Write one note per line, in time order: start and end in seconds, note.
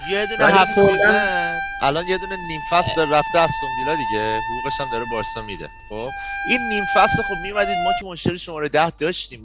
0.00 1.94 G5
1.95 6.06 A5
6.06 7.51 G5
7.54 8.01 F5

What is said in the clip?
یه دونه هفت سیزن. الان یه دونه نیم فصل داره رفته استون ویلا دیگه. حقوقش هم داره بارسا میده. خب این نیم فصل خب میومدید ما که مشتری شماره ده داشتیم.